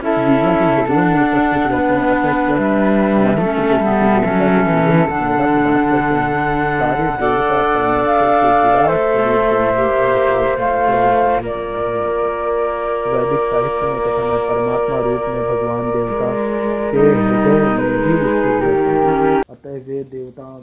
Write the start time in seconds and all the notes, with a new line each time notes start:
0.00 C#4 E4 A4 E5
0.87 D4 F#5
1.70 B3 B4
2.56 G3 E5
3.37 A3 C#4 A4
3.80 G3 B3
4.23 F#3 C#4
4.66 E3
5.08 D3 D4 F#5
7.18 D4 A4 D5
8.04 F5
8.87 A3 C5 E5
9.74 A#3 G4
10.57 A3 F4 F5
11.41 A#3 A#4 D5
16.09 G#3
16.93 G3 D#4 D#5
17.75 G#3 B4
18.19 G#4
18.60 D#3 G4 A#4
19.02 C#4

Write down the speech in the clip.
जीवों के हृदयों में उपस्थित रहते हैं। अतः कृष्ण मनुष्य को किसी देवता के पूजन की प्रेरणा प्रदान करते हैं। सारे देवता परमेश्वर के विराट शरीर के विभिन्न अंग स्वरूप हैं, अतः वे स्वतंत्र नहीं होते वैदिक साहित्य में कथन है, परमात्मा रूप में भगवान देवता के हृदय में भी स्थित रहते हैं। अतः वे देवता